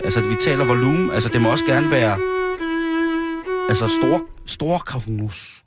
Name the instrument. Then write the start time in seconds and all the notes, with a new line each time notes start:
violin
0.00 F#4
1.30 E4
2.16 F#4
2.59 E4
3.45 F#4
3.84 E4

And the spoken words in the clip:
Altså, at vi taler volumen. Altså, det må også gerne være... Altså, store, store kahunus.